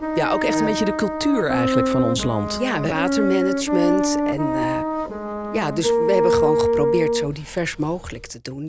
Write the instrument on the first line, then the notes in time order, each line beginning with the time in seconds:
bassoon
0.00 D#4
1.46 C4
2.17 G#3
2.91 C#4
3.65 D4
4.35 D#4
5.08 G#3
5.81 A#3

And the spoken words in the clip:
Ja, ook echt een uh, beetje de cultuur eigenlijk van ons land. Ja, watermanagement. En uh, ja, dus we hebben gewoon geprobeerd zo divers mogelijk te doen.